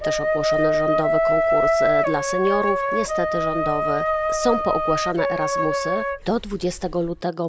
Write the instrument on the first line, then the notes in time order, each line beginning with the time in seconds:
flute
0.00 D#5
1.02 E5
2.03 C#5
3.07 D#5
5.16 C#5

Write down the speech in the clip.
też ogłoszony rządowy konkurs dla seniorów, niestety rządowy. Są poogłaszane Erasmusy. Do 20 lutego